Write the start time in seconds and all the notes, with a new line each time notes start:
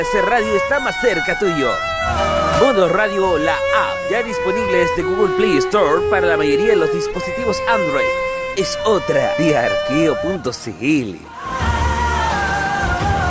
0.00 B4
0.36 C#5
0.73 F#5
1.43 E5
2.16 D5
2.84 C#5
4.27 B4
5.00 F#4
5.73 G#4
7.13 C5
8.57 D5